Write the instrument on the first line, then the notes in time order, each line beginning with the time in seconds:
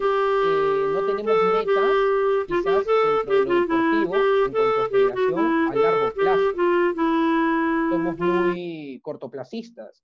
clarinet
0.00 G4
1.24 A4
1.64 G4
2.48 F4
2.63 G4
2.84 A4
3.27 G4
3.46 F4
3.66 E4
4.09 G4
4.51 A4
4.90 G4
5.12 F#4
5.32 E4
5.71 A4
6.15 G4
6.54 F4
6.94 E4
8.17 F4